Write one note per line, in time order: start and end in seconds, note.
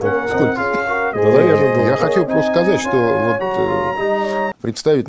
0.00 0.28 A#3
0.00 0.29 C#4
0.00 0.57 A#4
0.00 0.57 F#5
0.30 0.57 C4
0.30 0.55 D#4
0.55 1.12 C#4
0.55 0.83 F4
0.55 0.85 G#4
0.55 1.12 F5
0.87 1.15 F#4
0.87 1.14 A#4
1.12 1.96 G#3
1.12 2.28 G#4
1.12 1.98 C5
1.12 2.25 D#5
1.98 2.25 A#3
1.98 2.26 C#5
2.25 2.82 C4
2.25 2.84 D#4
2.25 2.82 D#5
2.25 3.40 G#5
2.83 3.39 C#4
2.83 3.39 F4
2.83 3.97 C#5
3.39 3.97 F#3
3.39 3.67 F#4
3.39 4.52 A#5
3.67 3.95 F4
3.96 4.52 G3
3.96 4.52 D#4
3.96 4.23 D#5
4.23 4.52 C#5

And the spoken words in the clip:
так. Сколько? Да, наверное, я, я хотел просто сказать, что вот э, представить